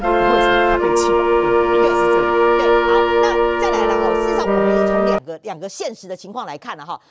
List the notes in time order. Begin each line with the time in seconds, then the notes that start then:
0.00 A3 F4 C5 F5
0.78 A#3 A#4 D5
3.71 A3
4.44 G3 G4 D#5